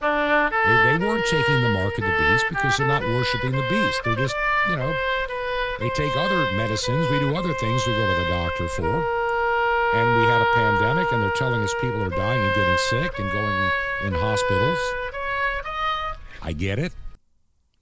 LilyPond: \new Staff \with { instrumentName = "oboe" } { \time 4/4 \tempo 4 = 119 d'4 a'4 ais'2 | a'4 g'8 a'8 b'4 c''4 | d''16 c''16 d''4 c''4 b'4 c''8~ | c''4. b'4 c''4.~ |
c''4. ais'2~ ais'8~ | ais'1 | c''2 cis''2 | b'2 cis''4 dis''4 | }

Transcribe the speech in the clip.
They they weren't taking the mark of the beast because they're not worshiping the beast. They're just, you know, they take other medicines, we do other things we go to the doctor for. And we had a pandemic and they're telling us people are dying and getting sick and going in hospitals. I get it.